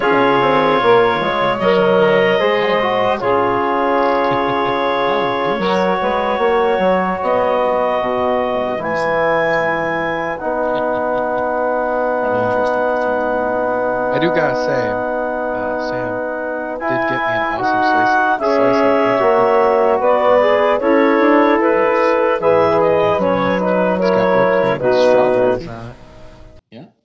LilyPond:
<<
  \new Staff \with { instrumentName = "clarinet" } { \time 4/4 \tempo 4 = 75 cis''2 dis''2 | cis''1~ | cis''4 dis''2 gis''4~ | gis''4 fis''2.~ |
fis''1~ | fis''4 gis''4 fis''4 e''4~ | e''4 d''4 cis''4 b'4 | e''8 dis''8 cis''8 b'8 cis''4 b'4 | }
  \new Staff \with { instrumentName = "saxophone" } { \time 4/4 gis'4 ais'8 cis''4. c''4 | gis'2. ais'8 b'8 | cis''4. b'2~ b'8~ | b'1~ |
b'1~ | b'2. cis''4~ | cis''4 b'4 e'2 | b'2 ais'4 fis'4 | }
  \new Staff \with { instrumentName = "trombone" } { \time 4/4 f'2 ais'4 gis'8 fis'8 | f'2. fis'4~ | fis'2. e'4~ | e'4 dis'2.~ |
dis'1~ | dis'4 e'4 fis'4 gis'4 | fis'4. gis'8 a'2 | gis'4 cis'8 dis'8 e'4 dis'4 | }
  \new Staff \with { instrumentName = "bassoon" } { \time 4/4 cis'8 c'8 ais8 gis8 fis4 gis4 | cis2. fis8 gis8 | ais8 fis8 b4 b,4 e4~ | e4 b2.~ |
b1~ | b4 e'4 dis'4 cis'4 | ais4 b4 cis'8 d'8 e'4 | e4 fis2 b,4 | }
>>